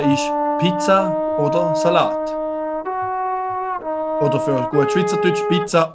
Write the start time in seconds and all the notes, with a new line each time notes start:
0.00 D4
0.94 D#4
2.84 F#4
3.81 D#4
4.72 G#4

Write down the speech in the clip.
ist Pizza oder Salat? Oder für gut Schweizerdeutsch Pizza